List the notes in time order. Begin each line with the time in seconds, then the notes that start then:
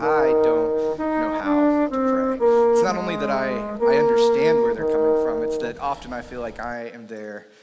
0.00 D#3
0.97 D#4
1.43 D4
1.90 C4
2.39 A#3
2.86 G#3
3.78 A#3
4.77 D#3